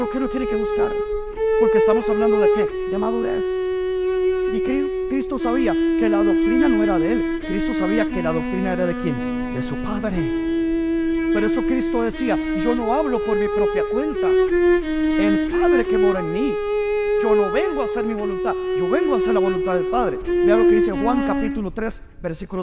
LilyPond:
\new Staff \with { instrumentName = "viola" } { \time 4/4 \tempo 4 = 89 gis'2 a'4 gis'4 | fis'1 | e'2. dis'4 | b2. e'4~ |
e'2 dis'4 gis'4~ | gis'4 fis'8 f'8 dis'4 f'8 fis'8 | gis'2. fis'4~ | fis'2 f'4 cis'4 | }